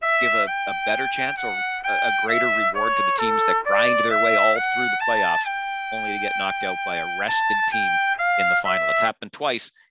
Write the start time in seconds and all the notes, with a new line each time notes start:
0.01 E5
0.46 G5
1.37 F#5
1.83 G5
2.28 E5
2.74 C#5
3.18 A4
3.65 D5
4.10 E5
4.56 F#5
5.00 A5
5.45 G5
7.27 A5
7.71 G5
8.18 F5
8.64 E5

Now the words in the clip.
give a, a better chance or a, a greater reward to the teams that grind their way all through the playoffs only to get knocked out by a rested team in the final. It's happened twice